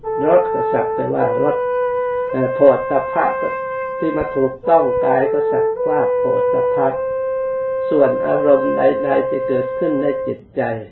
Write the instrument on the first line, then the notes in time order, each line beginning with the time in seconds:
horn
0.03 A4
1.16 B4
2.28 C5
4.63 B4
5.20 A4
5.76 B4
6.89 C5